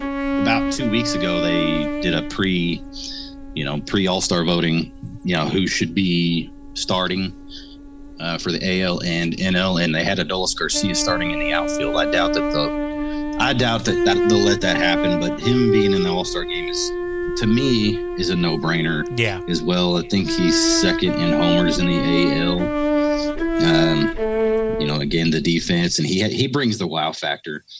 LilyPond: \new Staff \with { instrumentName = "viola" } { \time 4/4 \tempo 4 = 77 cis'4 d'2 cis'4~ | cis'1~ | cis'1~ | cis'4.~ cis'16 d'2~ d'16~ |
d'4.~ d'16 f'4 d'4 g'16~ | g'8. f'2.~ f'16~ | f'2 e'4 d'4 | cis'4 d'4 e'4 a4 | }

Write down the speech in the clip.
about two weeks ago. They did a pre, you know, pre All Star voting. You know who should be starting uh, for the AL and NL, and they had Adolis Garcia starting in the outfield. I doubt that the, I doubt that, that they'll let that happen. But him being in the All Star game is, to me, is a no brainer Yeah. as well. I think he's second in homers in the AL. Um, you know, again the defense, and he he brings the wow factor.